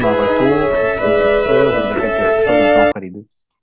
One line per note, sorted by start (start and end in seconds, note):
0.00 0.23 E4
0.00 0.73 G#4
0.00 0.48 B4
0.00 2.44 E5
0.26 0.50 D#4
0.48 0.99 C#4
0.48 0.98 C#5
0.74 0.97 A4
0.97 1.46 G#3
0.97 1.96 B4
0.97 1.45 D5
1.45 1.71 A3
1.45 1.70 C#5
1.71 1.97 B3
1.71 1.96 D5
1.97 2.22 C#4
1.97 2.92 A4
1.97 2.45 E5
2.24 2.46 A3
2.45 2.92 D4
2.45 2.92 D5
2.45 2.92 F5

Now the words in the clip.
d'un retour, d'une rupture ou de quelque chose un peu entre les deux?